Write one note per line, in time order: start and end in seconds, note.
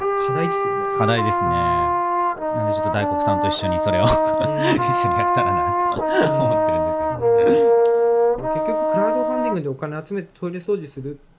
0.00 1.16 G4
1.16 2.36 F4
2.37 2.97 D#4
2.97 3.57 D4
3.58 4.77 D#4
4.77 5.97 F4
5.99 7.18 D#4
7.18 8.38 A#3
8.38 9.56 D#4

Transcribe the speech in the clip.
課題ですよね。課題ですね。なんでちょっと大黒さんと一緒にそれをうん。一緒にやれたらなとうん。思ってるんですけど。う。ん。だから結局クラウドファンディングでお金集めてトイレ掃除する